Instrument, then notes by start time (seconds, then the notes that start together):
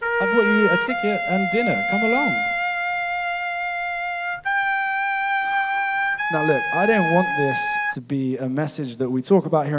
trumpet
0.01 A#4
0.87 F5
4.44 G5
6.17 G#5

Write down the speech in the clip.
I've bought you a ticket and dinner. Come along. Now, look, I don't want this to be a message that we talk about here